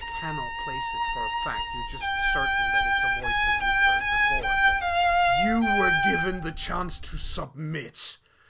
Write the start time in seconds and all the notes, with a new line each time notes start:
0.00 A#5
2.00 G5
3.23 G#5
3.60 G5
4.00 G#5
4.42 G5
4.81 F5
5.60 G5